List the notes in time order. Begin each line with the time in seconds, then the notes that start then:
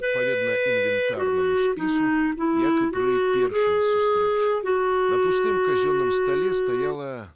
0.00 B4
1.16 F#4
1.76 D#4
2.37 E4
2.91 F#4
3.50 G#4
4.63 F#4